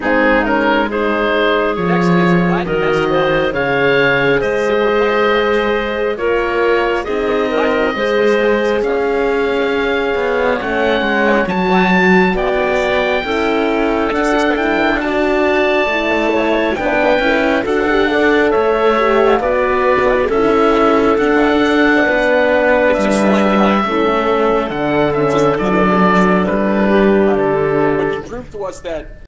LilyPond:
<<
  \new Staff \with { instrumentName = "oboe" } { \time 4/4 \tempo 4 = 68 gis'8 ais'8 c''4 cis''4 dis''4 | f''4 dis''2 cis''4 | dis''2 f''2 | fis''4 a''4 g''2 |
fis''8 g''8 a''2 g''4 | fis''4 e''4 d''4 e''4 | fis''2 e''2 | fis''8 e''8 d''4 b'4 a'4 | }
  \new Staff \with { instrumentName = "clarinet" } { \time 4/4 dis'4 gis'2 ais'8 c''8 | cis''4 c''2 ais'4 | gis'8 ais'8 c''4 cis''2~ | cis''2 d''4 a'4~ |
a'4 d''4. cis''8 b'4 | a'8 d''8 cis''4 b'4 a'4~ | a'4 b'2 a'4~ | a'2~ a'8 g'4. | }
  \new Staff \with { instrumentName = "horn" } { \time 4/4 c'8 cis'8 dis'4 f'4 fis'4 | gis'2. f'4 | dis'4 gis'2. | cis'4 fis'2 e'4 |
d'8 e'8 fis'4 e'4 d'8 e'8 | fis'16 g'16 a'4 g'8 fis'4 e'4 | d'2. cis'4 | d'8 cis'8 d'2. | }
  \new Staff \with { instrumentName = "cello" } { \time 4/4 gis2 f4 dis4 | cis4 gis2 ais4 | c'4 gis4 cis'4. b8 | a8 gis8 fis4 b4 cis'4 |
d'2 a4 b8 cis'8 | d'4 a4 b4 cis'4 | d'4 b4 g4 a4 | d4 fis4 g4 d4 | }
>>